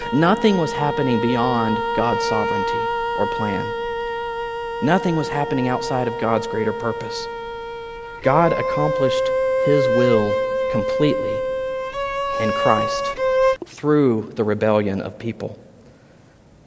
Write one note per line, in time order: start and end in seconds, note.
0.00 8.21 A#4
8.23 11.93 C5
11.93 13.16 C#5
13.17 13.56 C5